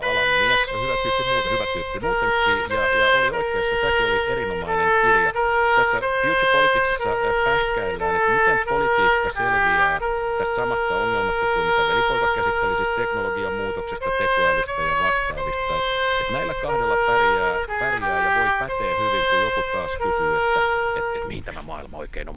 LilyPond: \new Staff \with { instrumentName = "oboe" } { \time 4/4 \tempo 4 = 90 b'4 c''2 ais'4 | c''4 ais'2 a'4 | ais'4 c''4. ais'4. | a'4 ais'4 g'4 ais'4~ |
ais'1~ | ais'4 c''4 cis''4 c''4~ | c''4 ais'4. gis'8 g'4 | c''2 ais'2 | }